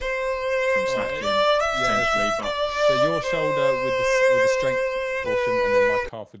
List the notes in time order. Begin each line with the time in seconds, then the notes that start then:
0.00 C5
1.22 D5
1.60 E5
2.43 D5
3.23 C5
5.24 B4